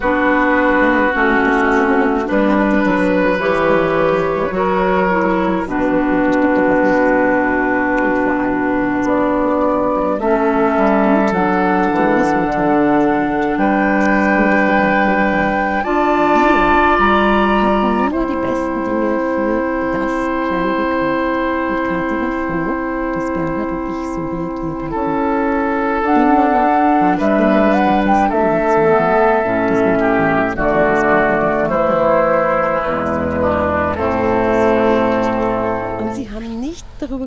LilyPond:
<<
  \new Staff \with { instrumentName = "flute" } { \time 4/4 \tempo 4 = 53 b'4 fis'4 b'4 cis''4~ | cis''4 b'2. | d''4 e''4 fis''2 | g''2 a''4 ais''4 |
g''1~ | g''2. fis''4 | e''8 fis''16 g''16 e''2 d''4 | c''4 b'4 a'2 | }
  \new Staff \with { instrumentName = "oboe" } { \time 4/4 fis'2 b'2 | ais'4 fis'2.~ | fis'4 a'2. | b'2 d''2 |
c''1~ | c''2 a'2 | b'4 a'4. g'8 fis'4 | e'4. d'8 c'2 | }
  \new Staff \with { instrumentName = "clarinet" } { \time 4/4 d'4 cis'4 d'4 g'4 | fis'8 e'8 d'2.~ | d'4 cis'4 d'2~ | d'2 f'2 |
e'1~ | e'2. d'4~ | d'4. b8 cis'4 a4~ | a4 gis4 a2 | }
  \new Staff \with { instrumentName = "bassoon" } { \time 4/4 b4 a4 g8 fis8 e4 | fis4 b,2. | b4 a8 g8 fis8 e8 d4 | g2 d'4 g4 |
c'1~ | c'2 cis'4 d'4 | g4 a4 a,4 d4 | e4 e,4 a,2 | }
>>